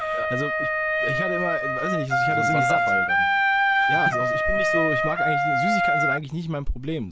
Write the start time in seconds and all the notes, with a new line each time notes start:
0.00 D#5
2.09 F5
3.08 G5
4.11 D#5
5.16 F5